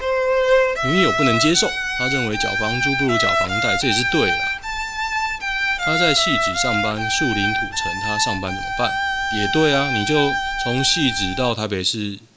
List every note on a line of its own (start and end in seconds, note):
0.00 0.75 C5
0.75 1.52 E5
1.53 2.30 F#5
2.32 3.08 G5
3.08 3.47 E5
3.48 3.81 F5
3.81 4.58 G5
4.63 5.40 A5
5.40 5.78 G5
5.78 6.16 F5
6.16 6.52 E5
6.52 6.91 F5
6.95 7.71 G5
7.71 8.46 A5
8.46 11.52 G5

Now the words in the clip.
女友不能接受，他认为缴房租不如缴房贷，这也是对啦。他在汐止上班，树林土城，他上班怎么办？也对啊，你就从汐止到台北市